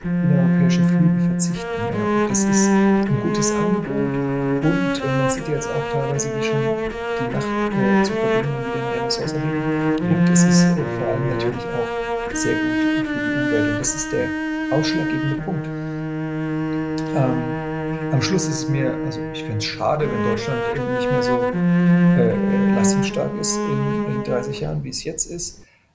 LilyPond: \new Staff \with { instrumentName = "cello" } { \time 4/4 \tempo 4 = 78 f2 ais8 gis8 g4 | gis4 cis4 cis'8 c'8 ais4 | a4 ais8 gis8 g8 a8 ais4 | dis4 f4 ais,4 ais4 |
dis'4 d'4 dis'2 | dis1~ | dis2 gis8 ais8 b4 | f4 g4 gis2 | }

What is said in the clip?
innereuropäische Flüge verzichten. Ne? Das ist ein gutes Angebot und äh, man sieht ja jetzt auch teilweise, wie schon die Nachtzugverbindungen äh, wieder eine Renaissance erleben. Ja. Und es ist äh, vor allem natürlich auch sehr gut für die Umwelt. Und das ist der ausschlaggebende Punkt. Ähm, am Schluss ist es mir, also ich fände es schade, wenn Deutschland äh, nicht mehr so äh, äh leistungsstark ist in, in 30 Jahren, wie es jetzt ist,